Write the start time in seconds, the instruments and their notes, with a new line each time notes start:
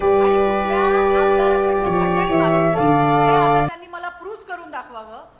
0.00 tuba G3, horn G4, viola B4, flute D5
1.85 tuba F3, viola C#5
2.28 tuba E3, flute E5
2.73 tuba D3, horn A4, viola D5, flute F5